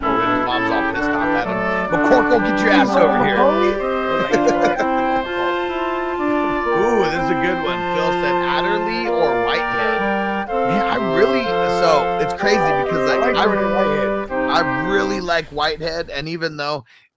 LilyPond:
<<
  \new Staff \with { instrumentName = "flute" } { \time 4/4 \tempo 4 = 126 a'2. d''4~ | d''4 b'4 g'4 d''4 | dis''4 f''4 g''4 a''4~ | a''2 g''2 |
a''2. f''4 | g''2 f''4 e''4 | f''2 g''4 dis''4 | d''2 c''2 | }
  \new Staff \with { instrumentName = "oboe" } { \time 4/4 e'4 a'8 g'8 fis'8 g'8 a'4 | fis'4 g'4 d'4 b'4 | c''4. b'8 c''2~ | c''4 d''2 c''4~ |
c''2. d''4~ | d''2 c''2~ | c''2 d''4 c''4 | b'2 g'2 | }
  \new Staff \with { instrumentName = "clarinet" } { \time 4/4 cis'8 d'8 e'4 d'4 a4 | d'2 b4 g'4~ | g'4 f'4 e'4 f'4~ | f'2. e'4 |
f'1 | ais'2 a'4 g'4 | a'2 g'2~ | g'2 dis'2 | }
  \new Staff \with { instrumentName = "bassoon" } { \time 4/4 a,8 b,8 cis4 d8 e8 fis4 | d4 g2. | c'4 d'4 c'4 f'4 | e'4 d'4 ais4 c'4 |
f2. ais4~ | ais8 a8 g4 c'4 c4 | f2 b4 c'4 | g2 c2 | }
>>